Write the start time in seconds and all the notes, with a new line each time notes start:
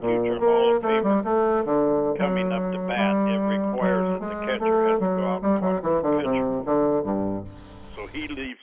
0.00 A#2
0.39 A#3
0.82 A3
1.02 G3
1.24 A3
1.64 D3
2.18 F#3
2.95 G3
3.80 F#3
4.19 G#3
4.59 A3
4.99 F#3
5.42 G3
5.60 F#3
5.82 E3
6.02 D3
6.22 C3
6.65 D3
7.03 G2